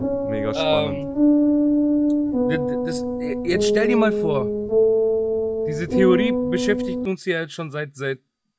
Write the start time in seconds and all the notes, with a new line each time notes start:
0.00 C#4
1.14 D4
2.32 B3
3.52 G#3
4.68 A3
5.91 B3